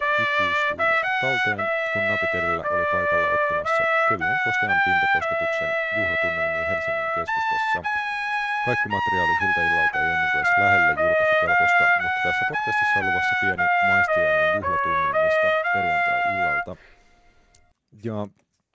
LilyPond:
\new Staff \with { instrumentName = "trumpet" } { \time 4/4 \tempo 4 = 115 d''4. e''8 fis''4 e''4~ | e''4 d''2 e''4 | fis''4 g''4 e''2~ | e''2 a''4 gis''4~ |
gis''4 ais''4 gis''4 fis''4 | f''4 dis''4 f''4 fis''4 | gis''4 fis''4 f''4 dis''4 | cis''4 dis''4 f''2 | }